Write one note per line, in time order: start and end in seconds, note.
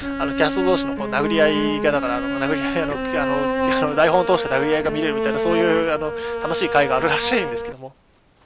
0.00 0.97 C#4
0.97 1.94 G#3
1.94 2.90 C#4
2.93 3.88 C4
3.88 4.84 A#3
4.87 5.82 A3
5.82 7.72 A#3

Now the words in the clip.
あの、キャスト同士のこう殴り合いが、だから、あの、殴り合い、あの、あの、あの台本を通して殴り合いが見れるみたいな、そういう、あの、楽しい会があるらしいんですけども、